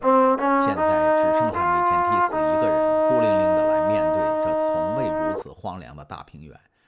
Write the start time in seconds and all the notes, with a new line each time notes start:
0.02 C4
0.38 C#4
0.76 D#4
1.54 F4
2.31 D#4